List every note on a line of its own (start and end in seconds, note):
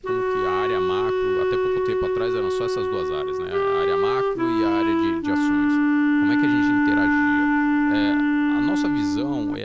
0.03 3.50 F#4
3.50 4.36 G4
4.36 5.21 E4
5.21 9.56 D4